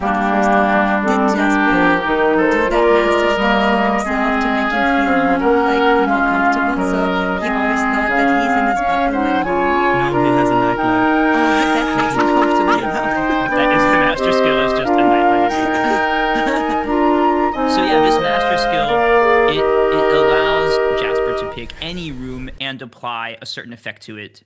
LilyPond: <<
  \new Staff \with { instrumentName = "flute" } { \time 4/4 \tempo 4 = 89 g'4. a'8 ais'4. c''8 | d''4 dis''2 f''4 | fis''4 f''4 dis''2 | f''4. fis''8 gis''4 ais''4 |
g''4. gis''8 ais''4 g''4~ | g''4 dis''4 f''4 g''4~ | g''8 gis''8 ais''4 gis''8 g''8 f''4~ | f''4 dis''2. | }
  \new Staff \with { instrumentName = "oboe" } { \time 4/4 d'2 g'4. a'8 | ais'2 gis'2 | ais'4 f'4 ais'4 gis'4~ | gis'4 cis''8 c''8 cis''4 ais'4~ |
ais'2.~ ais'8 c''8 | d''4 c''4 ais'2~ | ais'2 dis''2 | d''4 ais'2. | }
  \new Staff \with { instrumentName = "clarinet" } { \time 4/4 ais4. c'8 d'4 dis'4 | f'4 ais4 c'4 cis'4~ | cis'2. c'4 | cis'8 c'8 cis'8 dis'8 f'2 |
dis'2 f'4 dis'4 | d'4 g'4 f'4 dis'4~ | dis'4 f'4 dis'4 c''4 | ais'8 gis'8 g'2. | }
  \new Staff \with { instrumentName = "bassoon" } { \time 4/4 g2~ g8 f8 dis4 | ais8 gis8 g4 gis4 cis'8 c'8 | ais4 gis4 fis4 gis4 | cis4 cis'4 cis4 d'4 |
dis'2 d'4 dis'4 | b4 c'4 d'4 dis'4~ | dis'4 d'4 c'8 ais8 gis4 | ais4 dis2. | }
>>